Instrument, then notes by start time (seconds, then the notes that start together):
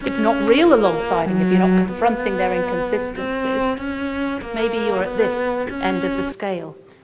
cello
0.01 C#4
0.64 A#3
1.25 F#3
1.88 B3
3.16 C4
3.77 C#4
4.41 A#3
5.04 B3
5.69 C#4